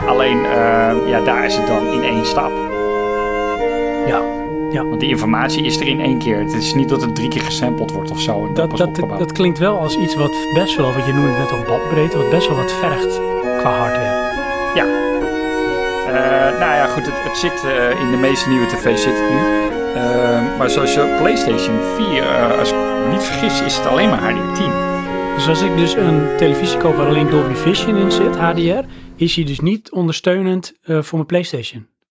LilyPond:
<<
  \new Staff \with { instrumentName = "violin" } { \time 4/4 \tempo 4 = 67 b'4 dis''2 f''4~ | f''4 g''2.~ | g''2. ais''4 | gis''4 ais''2 gis''4~ |
gis''4 fis''4 gis''2 | ais''4 gis''4 fis''4 f''4 | dis''2 f''8 dis''8 cis''4 | ais'4 gis'4 fis'4 f'4 | }
  \new Staff \with { instrumentName = "flute" } { \time 4/4 gis'4 ais'8 gis'8 ais'4 c''4 | ais'1~ | ais'1 | cis''4. b'8 cis''8 ais'8 dis''4 |
cis''8 b'8 ais'4 dis''4 cis''4~ | cis''4 c''4 ais'4 f'4 | ais'4 gis'2.~ | gis'8 fis'4 f'4 dis'16 cis'16 c'4 | }
  \new Staff \with { instrumentName = "cello" } { \time 4/4 dis'1 | d'4 dis'2.~ | dis'1 | f'4 fis'2. |
f'4 fis'2 f'4 | fis'8 f'8 dis'4 cis'2~ | cis'4 c'4 cis'8 c'8 cis'4~ | cis'4.~ cis'16 b16 ais8 c'16 ais16 a4 | }
  \new Staff \with { instrumentName = "tuba" } { \time 4/4 gis4 g2 gis4 | ais4 dis2.~ | dis2. dis'4 | cis'8 b8 ais8 gis8 fis4 b4 |
cis'8 d'8 dis'8 cis'8 b4 cis'4 | fis4 gis4 ais4 gis4 | fis4 gis4 cis4 f4 | fis4 cis4 dis4 f4 | }
>>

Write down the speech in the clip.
Alleen, ehm, ja, daar is het dan in één stap. Ja, Want die informatie is er in één keer. Het is niet dat het drie keer gesampled wordt of zo en dat, pas dat, opgebouwd. dat klinkt wel als iets wat best wel, wat je noemde net al bandbreedte, wat best wel wat vergt qua hardware. Eh, nou ja, goed, het, het zit eh, in de meeste nieuwe tv's zit het nu. Ehm, maar zoals eh, PlayStation 4, eh, als ik me niet vergis, is het alleen maar HDR10. Dus als ik dus een televisie koop waar alleen Dolby Vision in zit, HDR, is die dus niet ondersteunend eh, voor mijn PlayStation.